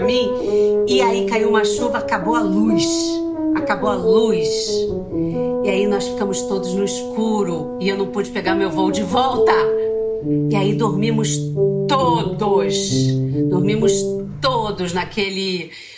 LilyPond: \new Staff \with { instrumentName = "tuba" } { \time 4/4 \tempo 4 = 135 b4 gis4 g4 gis4 | cis'4 dis'4 e'4. dis'8 | cis'8 b8 a4. gis8 fis8 e8 | b1~ |
b2. e'8 dis'8 | cis'8 b8 a2 d4~ | d2 g4 e8 fis8 | g4 c4 d4 g4 | }